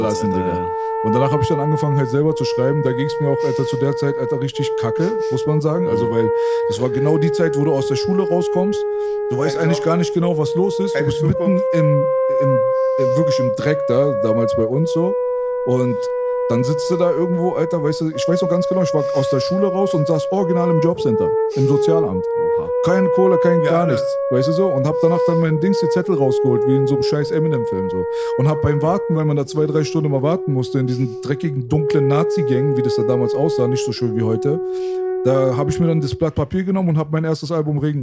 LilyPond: \new Staff \with { instrumentName = "horn" } { \time 4/4 \tempo 4 = 53 a'2 ais'2 | a'4 ais'4 gis'2~ | gis'4 ais'4 c''2 | cis''4 b'2. |
cis''2 b'8 a'8 gis'8 ais'8 | b'4 cis''4 b'8 ais'8 gis'4 | ais'2 fis'2 | gis'2 fis'2 | }